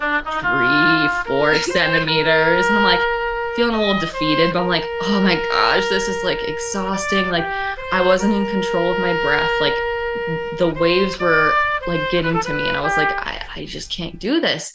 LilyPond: \new Staff \with { instrumentName = "oboe" } { \time 4/4 \tempo 4 = 145 d'8 dis'8 f'2 ais'4 | c''4 ais'2.~ | ais'4 dis''4 c''4 ais'4~ | ais'1~ |
ais'8. d''4 g'4 c''4 ais'16~ | ais'1~ | ais'2 c''4 d''4~ | d''8 c''4 b'16 a'16 b'4 g'4 | }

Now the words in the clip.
three, four centimeters. And I'm like feeling a little defeated, but I'm like, oh my gosh, this is like exhausting. Like I wasn't in control of my breath. Like the waves were like getting to me and I was like I, I just can't do this.